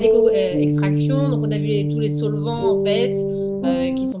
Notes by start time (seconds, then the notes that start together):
0.00 A3
0.51 D3
2.60 G3
3.62 C4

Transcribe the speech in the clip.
d'éco-extraction, donc on a vu tous les solvants en fait. Euh, qui sont